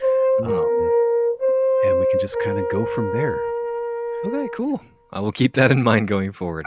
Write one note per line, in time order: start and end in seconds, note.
0.00 0.46 C5
0.46 1.39 A#4
1.39 2.32 C5
2.32 4.64 A#4